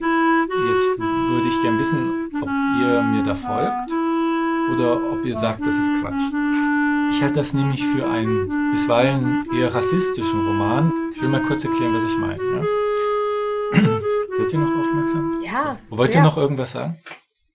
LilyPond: \new Staff \with { instrumentName = "clarinet" } { \time 4/4 \tempo 4 = 124 e'4 fis'4 e'2~ | e'8. d'16 cis'2 b4 | e'2. a8 d'8~ | d'8 cis'8 d'2~ d'8 cis'8 |
d'8 e'8 fis'8 d'4 cis'8 d'8 e'8 | fis'4 e'2 dis'4 | e'4. fis'8 gis'2~ | gis'8 a'8 gis'8 fis'8 e'2 | }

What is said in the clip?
Jetzt würde ich gern wissen, ob ihr mir da folgt oder ob ihr sagt, das ist Quatsch. Ich halte das nämlich für einen bisweilen eher rassistischen Roman. Ich will mal kurz erklären, was ich meine. Ja? Seid ihr noch aufmerksam? Ja. Wollt ihr noch irgendwas sagen?